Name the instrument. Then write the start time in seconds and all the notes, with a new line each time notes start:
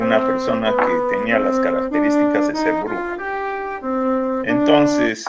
bassoon
0.00 C4
0.64 B3
1.29 C4
1.90 D4
2.53 D#4
2.86 F4
3.17 G4
3.82 C4
4.47 D4